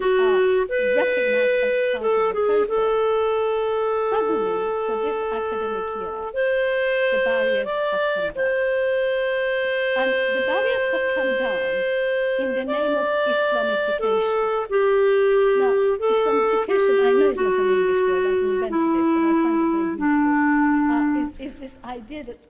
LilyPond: \new Staff \with { instrumentName = "clarinet" } { \time 4/4 \tempo 4 = 90 fis'4 b'2 a'8 gis'8 | a'1~ | a'4. c''2 d''8~ | d''8 c''2.~ c''8~ |
c''2. d''4~ | d''4 a'4 g'2 | a'4 g'4 fis'2 | e'2 d'2 | }